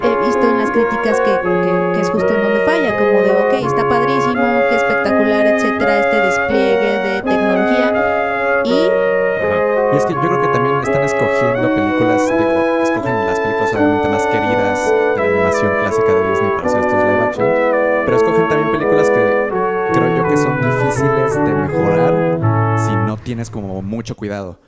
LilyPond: <<
  \new Staff \with { instrumentName = "trumpet" } { \time 4/4 \tempo 4 = 83 cis''2. dis''4~ | dis''4 cis''4 f''4 dis''4 | f''4 fis''4 gis''8 fis''8 f''4 | dis''2 cis''4 e''4 |
fis''4 gis''4 a''4 fis''4~ | fis''4 e''8 d''8 cis''4 d''4 | e''8 d''8 cis''4 d''4 cis''4 | b'4 a'8 fis'8 gis'4 a'4 | }
  \new Staff \with { instrumentName = "horn" } { \time 4/4 gis'4 ais'8 c''8 cis''2 | c''4 gis'4 cis''4 dis''4 | cis''2 dis''4. cis''8~ | cis''4 c''4 gis'4 cis''4~ |
cis''8 b'4. a'2 | b'2 a'8 g'8 fis'4 | e'2. a'4~ | a'8 gis'8 a'4 e'2 | }
  \new Staff \with { instrumentName = "trombone" } { \time 4/4 f'4. fis'8 gis'4 ais'4 | gis'8 fis'8 f'4 gis'2~ | gis'4 ais'4 gis'2 | ais'4 gis'8 fis'8 f'4 gis'4 |
fis'4 e'2 d'4~ | d'4 e'2 d'4 | b4 a4 b4 fis'4~ | fis'8 e'16 d'16 e'8 d'16 cis'16 b4 cis'4 | }
  \new Staff \with { instrumentName = "tuba" } { \time 4/4 cis'8 c'8 ais4 f4 fis4 | gis4 cis4 cis'4 c'4 | cis'4 c'16 ais8. c'4 cis'4 | fis4 gis4 cis4 cis'4 |
dis'4 e'4 cis'4 d'8 cis'8 | b8 a8 gis4 a4 b4 | gis4 a4 gis4 fis8 e8 | d8 b,8 cis8 d8 e4 a,4 | }
>>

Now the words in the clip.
he visto en las críticas que, que- que es justo en donde falla, como de, ok, está padrísimo, qué espectacular, etcétera, este despliegue de tecnología. Y Ajá. Y es que yo creo que también están escogiendo películas, digo, escogen las películas obviamente más queridas de la animación clásica de Disney para hacer estos live actions, pero escogen también películas que creo yo que son difíciles de mejorar si no tienes como mucho cuidado.